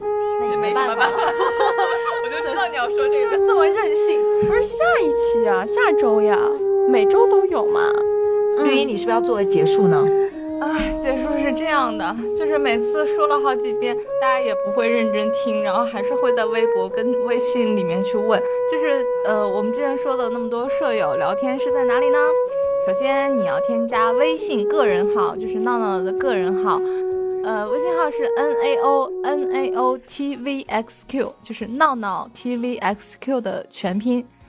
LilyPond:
\new Staff \with { instrumentName = "horn" } { \time 4/4 \tempo 4 = 64 gis'4 ais'2 gis'8 g'8 | gis'4 ais'4 gis'4 g'4 | gis'4. f'8 g'4 dis'4~ | dis'4 gis'2 cis''4~ |
cis''4 b'8 ais'8 b'2~ | b'2 cis''4 b'4 | cis''4. b'8 gis'4 fis'4~ | fis'4. b'8 ais'4 fis'4 | }